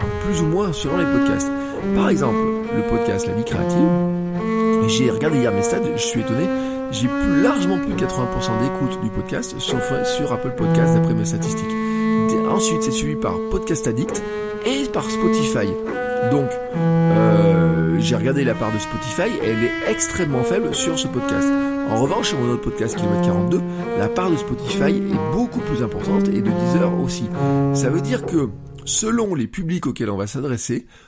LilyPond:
\new Staff \with { instrumentName = "double bass" } { \time 4/4 \tempo 4 = 68 gis4 cis'4 g8 a8 ais4 | f4 a4 ais4 c'4 | cis'4 fis2 b4 | e4 a2. |
gis4 a4 b4 e4~ | e4 dis'4 e'4 ais8 c'8 | cis'4 gis4 f4 ais8 gis8 | g8 dis8 gis8 g8 f4 cis4 | }